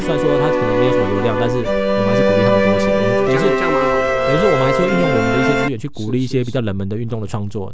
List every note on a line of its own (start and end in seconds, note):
0.00 1.63 B3
0.00 1.62 D4
0.00 1.65 F#4
0.00 1.64 B4
1.64 3.28 G3
1.64 4.89 G4
1.64 3.27 B4
1.64 3.25 D5
3.25 4.05 C4
3.25 5.68 C5
3.25 4.87 E5
4.05 4.86 A#3
4.88 5.68 A3
4.88 5.68 C4
4.88 5.68 F5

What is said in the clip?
虽然说他可能没有什么流量，但是我们还是鼓励他们多写。我们等于是这样蛮好的，这样等于是我们还是会运用我们的一些资源去鼓励一些比较冷门的运动的创作。